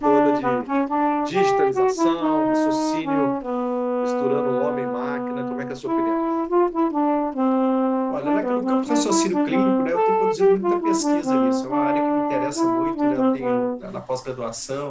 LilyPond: \new Staff \with { instrumentName = "saxophone" } { \time 4/4 \tempo 4 = 139 d'4 b8 cis'8 d'4 g'4 | fis'8 e'8 dis'2 cis'4 | b1~ | b4. e'4. f'8 e'8 |
d'4 c'2 d'8 b8 | c'8 d'8 e'8 d'8 c'4 a'4 | g'8 f'8 e'8 d'8 c'4 d'4~ | d'4 e'4 d'8 c'8 b4 | }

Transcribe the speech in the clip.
toda de digitalização, raciocínio misturando homem e máquina? Como é que é a sua opinião? Olha, no campo do raciocínio clínico, né, eu tenho conduzido muita pesquisa nisso, é uma área que me interessa muito, né, eu tenho, na pós-graduação,